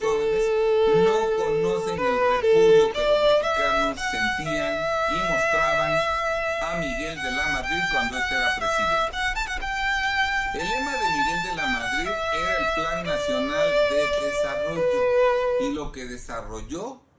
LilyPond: \new Staff \with { instrumentName = "violin" } { \time 4/4 \tempo 4 = 122 a'1 | b'4 a'4 d''4 e''4 | fis''4 e''2.~ | e''2~ e''8 fis''4 g''8~ |
g''8 fis''4 e''4 fis''8 a''16 fis''16 g''8~ | g''4. a''2 g''8 | fis''8 e''2 d''4.~ | d''2 b'2 | }